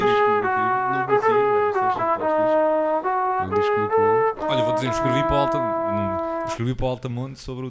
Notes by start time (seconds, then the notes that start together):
0.00 G#4
0.43 F#4
1.08 G#4
1.22 A4
1.31 G#4
1.74 F#4
1.97 E4
2.20 D#4
3.03 F#4
3.51 G#4
3.90 A4
4.40 D#4
4.84 E4